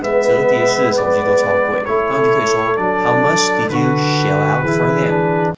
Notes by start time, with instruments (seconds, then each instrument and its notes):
0.00 tuba G#3, trombone B3, horn B4, trumpet E5
0.96 trumpet D5
1.85 tuba A3, trombone E4, horn A4, trumpet C#5
2.76 tuba F#3, trombone D4, trumpet D5
3.68 tuba D3, trombone F#4, trumpet B4
4.60 tuba E3, trombone E4, horn G#4
5.08 trombone D4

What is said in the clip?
折叠式的手机都超贵，然后你就可以说 How much did you shell out for them?